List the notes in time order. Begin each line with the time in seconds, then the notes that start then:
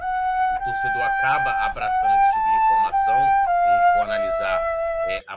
0.00 F#5
0.59 G5
1.78 F#5
2.02 G5
2.31 A5
2.91 G5
3.46 F5
4.05 E5